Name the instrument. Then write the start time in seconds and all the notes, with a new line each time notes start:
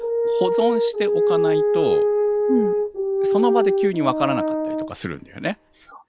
horn
0.00 A#4
0.93 G#4
2.94 G4
3.92 D#4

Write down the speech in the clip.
保存しておかないと、うん。その場で急にわからなかったりとかするんだよね。そ